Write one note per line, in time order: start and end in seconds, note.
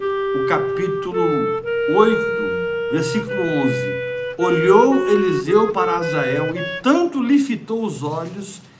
0.00 1.09 G4
1.11 1.63 A4
1.63 3.26 A#4
3.27 4.36 B4
4.38 4.88 A#4
4.88 5.43 F#4
5.45 5.72 G#4
5.73 5.99 A4
5.99 6.53 B4
6.55 6.82 C#5